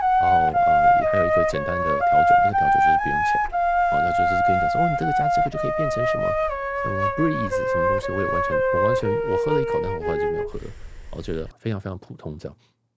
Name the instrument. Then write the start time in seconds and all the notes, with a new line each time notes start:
flute
0.00 F#5
0.52 F5
1.01 D#5
1.52 C#5
2.00 F5
2.52 G5
2.97 G#5
3.51 F5
5.00 F#5
5.23 F5
5.52 D#5
6.49 C#5
7.50 C5
8.01 C#5
8.50 C5
9.02 A#4
10.00 G#4